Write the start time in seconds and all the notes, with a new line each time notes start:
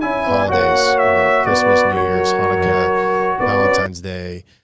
0.00 C#4 E4 E5 G#5
0.26 B3 D5
0.47 A#3 F#4 C#5 F#5
0.98 E5
1.45 B3 B4 D5
1.93 F#3 A#4 C#5
3.39 B3 B4 D5
3.60 C#4